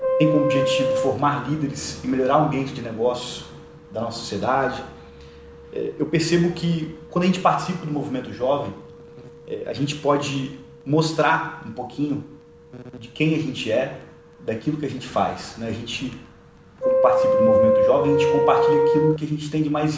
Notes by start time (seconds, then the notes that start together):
0.00 C5
1.19 A#4
16.81 C5
17.96 A#4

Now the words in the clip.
tem como objetivo formar líderes e melhorar o ambiente de negócios da nossa sociedade. É, eu percebo que quando a gente participa do movimento jovem, é, a gente pode mostrar um pouquinho de quem a gente é, daquilo que a gente faz. Né? A gente, quando participa do movimento jovem, a gente compartilha aquilo que a gente tem de mais